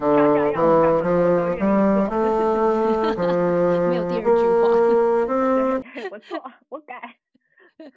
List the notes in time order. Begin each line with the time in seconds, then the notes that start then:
0.00 D3
0.55 E3
1.02 F3
1.59 G3
2.09 A3
3.16 F3
4.23 A#3
5.27 C4